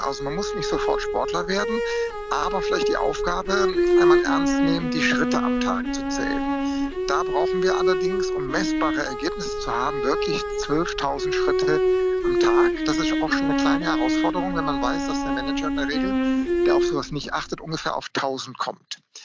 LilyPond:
\new Staff \with { instrumentName = "viola" } { \time 4/4 \tempo 4 = 113 gis'2. ais'4 | gis'2~ gis'8 fis'8 f'4 | cis'4 b2 cis'4~ | cis'4 fis'2. |
dis'4 gis'2.~ | gis'4 fis'2 f'4 | dis'4 cis'4 dis'4 cis'4~ | cis'2 c'4 f'4 | }